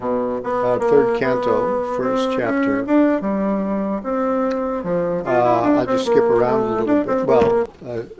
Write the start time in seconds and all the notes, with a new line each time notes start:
0.00 B2
0.43 B3
0.79 A#3
1.22 B3
2.01 C4
2.43 C#4
2.86 D4
3.21 G3
4.03 C4
4.83 F3
5.24 F4
5.43 E4
5.62 D4
5.86 C4
6.04 A#3
6.44 A3
6.85 D4
7.06 C4
7.26 A#3